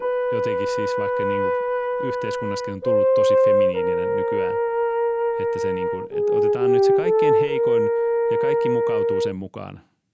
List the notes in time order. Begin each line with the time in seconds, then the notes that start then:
0.00 B4
2.82 C5
3.74 A#4
6.11 G#4
6.57 G4
7.02 A4
7.47 A#4